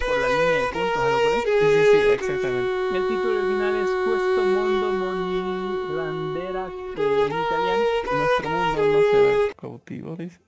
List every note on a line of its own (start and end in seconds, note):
0.00 0.72 B4
0.73 1.45 A#4
1.45 2.18 G#4
2.20 6.95 F#4
6.96 7.30 G#4
7.30 8.04 A#4
8.06 8.42 B4
8.44 8.76 A#4
8.76 9.50 G#4